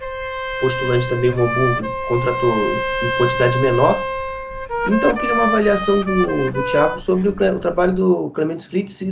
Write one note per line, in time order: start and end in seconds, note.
0.00 1.36 C5
1.36 1.82 D5
1.82 4.68 C5
4.69 4.90 A#4
4.90 5.13 C5
5.15 5.61 D5
5.61 6.05 D#5
6.05 6.27 D5
6.27 6.50 C5
6.53 6.99 B4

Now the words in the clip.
postulante também, o Hamburgo, contratou em quantidade menor. Então, queria uma avaliação do, do Thiago sobre o, o trabalho do Clemens Fritz e